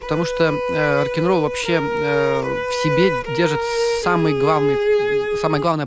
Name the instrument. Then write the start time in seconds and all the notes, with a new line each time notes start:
violin
0.01 B4
1.63 A#4
2.43 B4
3.24 A#4
4.02 G#4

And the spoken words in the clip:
потому что э, рок-н-ролл вообще э, в себе держит самый главный самое главное